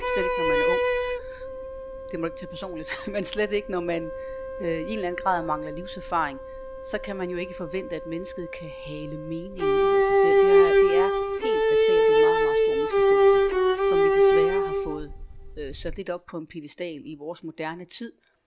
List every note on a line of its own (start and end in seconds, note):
0.00 1.18 B4
1.18 9.58 C5
9.59 11.39 G4
11.40 12.90 A4
12.90 13.50 G4
13.51 13.77 F#4
13.77 14.97 G4